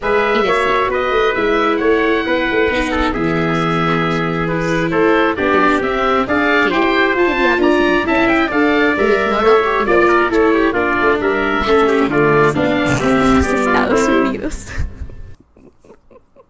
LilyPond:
<<
  \new Staff \with { instrumentName = "oboe" } { \time 4/4 \tempo 4 = 134 e''2 dis''4 e''4 | fis''2. e''4~ | e''2 b'4 c''4 | d''4 e''4 f''4 g''4 |
a''4 ais''4 a''8 g''8 f''4 | e''2 d''4 cis''4 | d''4 e''2 d''4 | f''4 e''4 d''4 c''4 | }
  \new Staff \with { instrumentName = "trumpet" } { \time 4/4 b'4 cis''4 b'2 | cis''4 b'4. a'8 gis'4~ | gis'2. a'4 | g'2 d''4 c''4~ |
c''4 d''4 e''4 d''4~ | d''4 cis''4 d''8 ais'8 a'8 g'8 | f'4 ais'4 a'8 g'8 f'4 | d'4 g'4. f'8 e'4 | }
  \new Staff \with { instrumentName = "viola" } { \time 4/4 gis'4 fis'2 e'4~ | e'2 dis'4 b4~ | b2 e'2 | d'4 c'4 gis'4 g'4 |
f'2 e'4 a'4 | ais'4 a'8 g'8 f'4 e'4 | d'2 cis'4 a4 | d'4 c'4 b4 c'8 e'8 | }
  \new Staff \with { instrumentName = "tuba" } { \time 4/4 gis4 ais4 b8 a8 gis4 | a4 b8 a8 b4 e4~ | e2. a4 | b4 c'4 d'4 e'4 |
f'4 d'4 cis'4 d'4 | g4 a4 ais4 a4 | ais8 a8 g4 a4 d4 | b4 c'4 g4 a8 g8 | }
>>